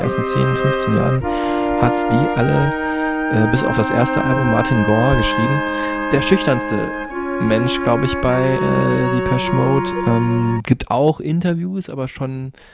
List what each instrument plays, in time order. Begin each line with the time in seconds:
0.00 bassoon C4, clarinet G4, oboe C5, flute D#5
1.20 bassoon D4, clarinet F4, oboe A#4, flute F5
2.35 clarinet D#4, bassoon D#4, flute G5
3.54 bassoon C4, oboe C5
4.71 bassoon G#3, flute G#5
7.08 bassoon C#4, clarinet F4, oboe C#5
8.24 bassoon F#3, clarinet F#4, flute A#5
9.42 clarinet F4